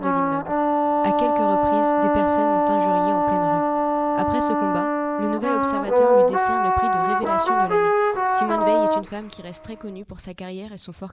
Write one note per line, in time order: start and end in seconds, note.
0.00 0.45 C#4
0.46 5.42 D4
5.42 5.87 C#4
5.88 6.32 B3
6.32 7.22 F#4
7.25 7.46 E4
7.46 7.68 F#4
7.69 8.14 G#4
8.15 8.48 F#4
8.48 8.58 E4
8.58 9.03 D#4